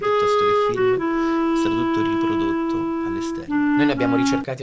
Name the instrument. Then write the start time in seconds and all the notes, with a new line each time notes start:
clarinet
0.01 G#4
0.74 F#4
0.97 E4
3.47 D4
3.93 C#4